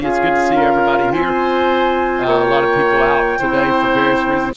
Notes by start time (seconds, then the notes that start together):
0.00 C#4 F4 G#4 F5
0.55 A#4
1.12 C4 C5 G#5
2.23 A#3 C#5 G5
3.39 C4 E4 C5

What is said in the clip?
you. It's good to see everybody here. Uh, a lot of people out today for various reasons.